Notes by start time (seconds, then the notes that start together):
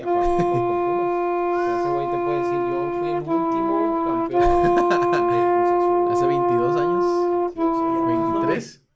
0.00 F4
3.22 E4
4.28 F4
7.52 E4